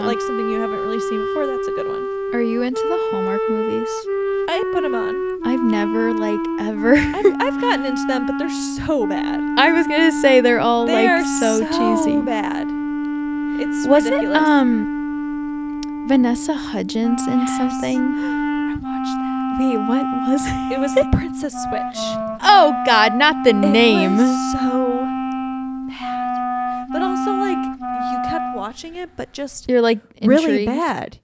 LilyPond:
\new Staff \with { instrumentName = "clarinet" } { \time 4/4 \tempo 4 = 67 g'2. a'4~ | a'8 g'8 fis'4 e'4. d'8 | cis'2 d'2 | cis'4 d'2.~ |
d'2. c'4 | d'4 c'2. | b8 a8 b4 c'2~ | c'4 b4 c'4 b4 | }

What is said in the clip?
but like something you haven't really seen before. That's a good one. Are you into the Hallmark movies? I put them on. I've never like ever. I've, I've gotten into them, but they're so bad. I was gonna say they're all They like are so, cheesy. bad. It's Was ridiculous. it um Vanessa Hudgens in Yes. something? I watched that. Wait, what was it? It was the Princess Switch. Oh God, not the name. It was so bad, but also like you kept watching it, but just You're like really bad.